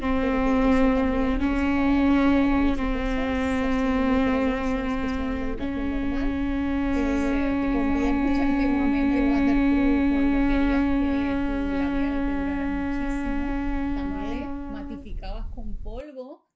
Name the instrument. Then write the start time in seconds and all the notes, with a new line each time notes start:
viola
0.00 C4
1.40 C#4
2.77 C4
5.59 C#4